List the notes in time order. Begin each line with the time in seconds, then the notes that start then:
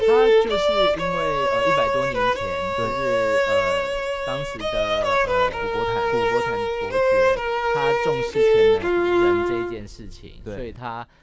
0.00 A4
0.49 D5
0.98 C#5
2.14 B4
2.35 C#5
4.60 D#5
5.03 C#5
5.27 B4
5.52 A#4
6.90 C5
7.36 A#4
8.33 A4
8.82 F4